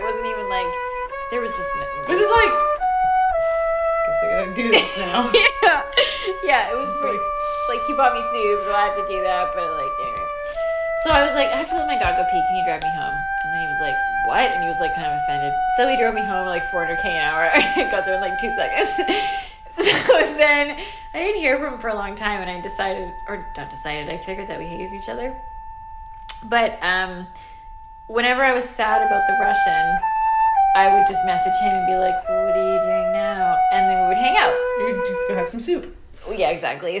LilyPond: \new Staff \with { instrumentName = "flute" } { \time 4/4 \tempo 4 = 54 b'4 cis''4 d''8 fis''8 e''4 | cis''2 d''2~ | d''4. e''4 fis''4 g''8~ | g''4. fis''4 g''4.~ |
g''4. a''2~ a''8~ | a''1~ | a''2 g''4 a''8 g''8 | fis''4 e''4 fis''4 b'4 | }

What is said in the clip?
It wasn't even like there was just no, Was it like? I Guess I gotta do this now. yeah, yeah. It was just like like he bought me soup, so I had to do that. But like anyway, so I was like, I have to let my dog go pee. Can you drive me home? And then he was like, what? And he was like kind of offended. So he drove me home like 400k an hour. I got there in like two seconds. so then I didn't hear from him for a long time, and I decided, or not decided, I figured that we hated each other. But um, whenever I was sad about the Russian. I would just message him and be like, well, "What are you doing now?" And then we would hang out. You just go have some soup. Yeah, exactly.